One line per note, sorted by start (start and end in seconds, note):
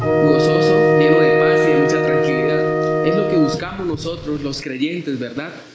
0.00 3.61 D#3
0.00 3.62 A#3
0.00 3.60 F#4
0.00 3.60 D#5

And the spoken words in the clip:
gozoso, lleno de paz y de mucha tranquilidad. Es lo que buscamos nosotros, los creyentes, ¿verdad?